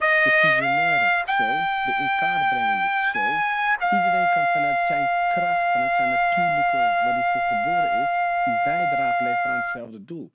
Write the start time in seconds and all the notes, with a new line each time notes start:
0.00 D#5
0.61 F5
1.27 G5
3.13 G#5
3.80 F5